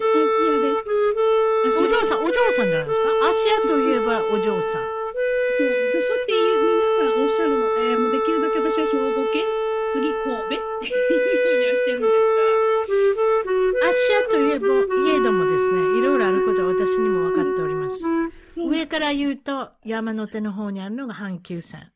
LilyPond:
\new Staff \with { instrumentName = "clarinet" } { \time 4/4 \tempo 4 = 105 a'4. gis'8 a'2 | b'4 a'2.~ | a'4 b'2 a'4~ | a'1~ |
a'2. b'4~ | b'4 a'4. g'8 a'8 fis'8 | b'4 a'8 g'8 fis'2~ | fis'2.~ fis'8 e'8 | }